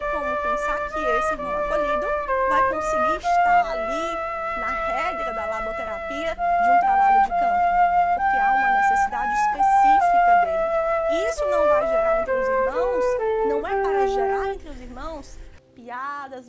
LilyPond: \new Staff \with { instrumentName = "flute" } { \time 4/4 \tempo 4 = 132 d''2 dis''4 d''4~ | d''4 c''4 dis''4 f''4 | e''1~ | e''2 f''4 g''4 |
f''2 g''2 | gis''4 g''4 f''4 e''4~ | e''4 d''4 e''4 c''4 | b'4 a'4 g'2 | }